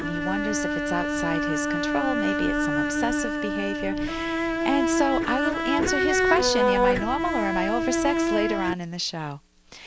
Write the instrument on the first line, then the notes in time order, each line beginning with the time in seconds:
cello
0.00 D4
4.07 E4
5.24 D4
5.52 E4
5.86 F#4
6.37 B3
6.98 E4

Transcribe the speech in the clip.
And he wonders if it's outside his control, maybe it's some obsessive behavior. And so I will answer his question Am I normal or am I oversexed later on in the show?